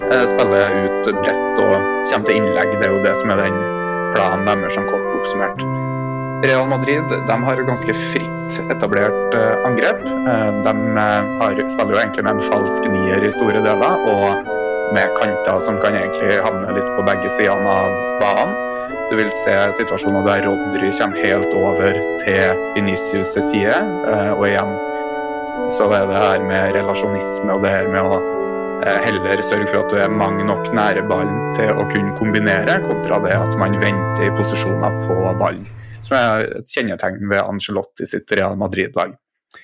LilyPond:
<<
  \new Staff \with { instrumentName = "trumpet" } { \time 4/4 \tempo 4 = 54 g'4 d''4 e''4 d''4~ | d''4 c''2. | d''4 e''2 d''4 | g''4 fis''4 e''4 dis''4~ |
dis''4 e''4 fis''4 e''4~ | e''4 fis''2. | e''2 d''4 cis''8 b'8~ | b'2 a'2 | }
  \new Staff \with { instrumentName = "horn" } { \time 4/4 d'4 g'4 c''2 | b'4 g'2.~ | g'2. fis'4 | g'4 c''4 cis''4 b'4~ |
b'4 a'2 gis'4 | a'2. b'4~ | b'4 a'2.~ | a'4 gis'4 e'2 | }
  \new Staff \with { instrumentName = "trombone" } { \time 4/4 b4 d'4 c'4 a'4 | g'8 f'8 e'2. | b4 c'2 a4 | d'4 dis'4 g'4 fis'4~ |
fis'4 e'4 d'8 cis'8 b4 | cis'4 d'2.~ | d'4 cis'4 d'4 e'4 | fis'4 e'8 d'8 c'2 | }
  \new Staff \with { instrumentName = "tuba" } { \time 4/4 g4 b4 a8 g8 f4 | g4 c2 e4 | g4 c'2. | b4 a4 ais4 b4~ |
b4 cis'4 d'4 e'4 | a4 d'4 cis'4 b8 a8 | g4 a8 g8 fis4 e4 | d4 e4 a,2 | }
>>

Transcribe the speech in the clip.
spiller ut bredt og kommer til innlegg. Det er jo det som er den planen deres, sånn kort oppsummert. Real Madrid de har et ganske fritt etablert uh, angrep. Uh, de har, spiller jo egentlig med en falsk nier i store deler, og med kanter som kan egentlig havne litt på begge sidene av banen. Du vil se situasjoner der Rodry kommer helt over til Venicius' side, og igjen så er det her med relasjonisme og det her med å Eh, heller sørge for at du er mange nok nære ballen til å kunne kombinere, kontra det at man venter i posisjoner på ballen, som er et kjennetegn ved Angelotti sitt Real Madrid-lag.